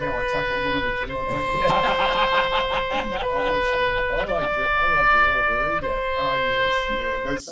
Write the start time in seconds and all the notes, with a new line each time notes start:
0.00 B4
1.08 C5
3.21 B4
4.27 D5
5.81 C5